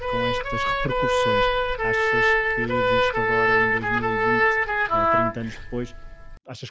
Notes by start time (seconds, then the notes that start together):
0.00 B4
0.44 C#5
0.88 B4
1.78 A4
2.68 B4
3.13 A4
3.82 G#4
4.01 A4
4.66 G#4
4.88 E4